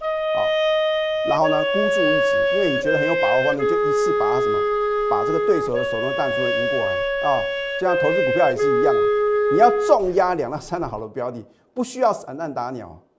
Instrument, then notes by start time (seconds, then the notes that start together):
clarinet
0.00 D#5
1.41 C#5
2.84 C5
3.56 G#4
5.72 C#5
7.85 C5
8.56 G#4